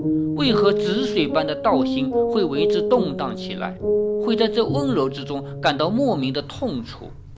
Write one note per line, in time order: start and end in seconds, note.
0.00 0.42 D#3
0.46 1.28 G#3
1.28 1.69 C#4
1.69 2.10 C4
2.10 2.53 A#3
2.54 2.95 G#3
2.95 3.79 F#3
3.81 4.66 G#3
4.68 6.37 C#3